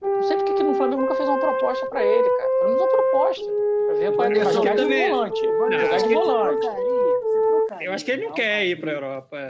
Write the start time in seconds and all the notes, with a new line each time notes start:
0.02 G4
0.96 C5
1.93 B4
2.40 C5
3.37 G#4
5.28 A4
6.73 B4
7.21 A4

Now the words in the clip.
não sei porque que no Flamengo nunca fez uma proposta para ele, cara. Pelo menos uma proposta. Pra ver qual é a jogar de volante. Não, jogar de volante. Trocaria, você trocaria, eu acho que ele não quer ir pra Europa.